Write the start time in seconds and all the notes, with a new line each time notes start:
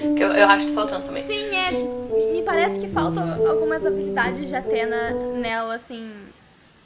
0.00 D4
0.81 C#4
1.70 B3
2.09 A3
2.50 G3
2.92 E3
3.36 A3
3.80 G3
4.23 F#3
4.64 A3
5.07 B3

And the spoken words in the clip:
Que eu, eu acho que tá faltando também. Sim, é. Me parece que faltam algumas habilidades de Atena nela, assim.